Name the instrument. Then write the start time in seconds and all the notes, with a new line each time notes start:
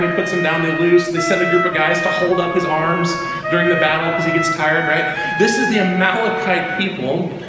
trumpet
0.00 D#5
1.15 E5
1.71 D#5
2.30 C#5
3.42 D#5
4.00 E5
4.58 F#5
5.14 G#5
5.72 F#5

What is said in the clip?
and he puts them down, they lose. They send a group of guys to hold up his arms during the battle because he gets tired, right? This is the Amalekite people,